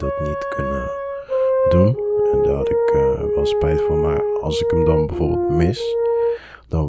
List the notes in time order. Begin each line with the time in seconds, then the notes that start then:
0.00 C#5
1.29 C5
1.93 G#4
2.56 A#4
3.17 G#4
4.45 A#4
5.10 F4
5.76 A#4